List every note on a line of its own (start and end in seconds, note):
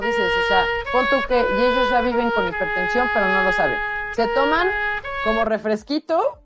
0.01 0.85 A#4
0.85 1.27 C#5
1.29 2.10 B4
2.10 2.51 A#4
2.51 4.17 G#4
4.17 4.58 A#4
4.58 5.00 G#4
5.03 5.45 C#5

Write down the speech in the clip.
dices, o sea, pon tú que, ellos ya viven con hipertensión, pero no lo saben. Se toman como refresquito